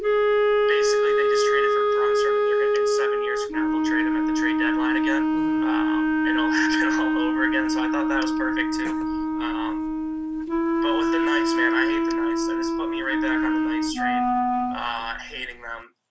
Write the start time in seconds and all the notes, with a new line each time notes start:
0.00 G#4
3.49 D#4
10.47 E4
13.06 D#4
13.92 B3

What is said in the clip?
basically they just traded for Bronstrom and they're gonna, in seven years from now they'll trade him at the trade deadline again, Mhm. um, and it'll happen all over again. So I thought that was perfect too. Um, but with the Knights, man, I hate the Knights. This put me right back on the Knights train, uh, hating them.